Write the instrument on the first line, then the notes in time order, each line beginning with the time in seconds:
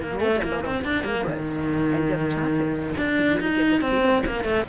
cello
0.01 A#3
0.19 A3
0.43 A#3
0.65 C4
0.84 D4
1.04 A#3
1.26 D#3
2.97 D4
3.40 D#4
3.81 C4
4.26 A#3
4.44 A3